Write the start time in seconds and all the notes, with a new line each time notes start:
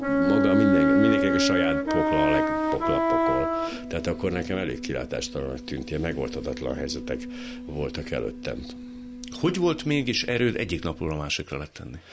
0.00 C#4
1.85 D#4
2.79 E4
3.69 B3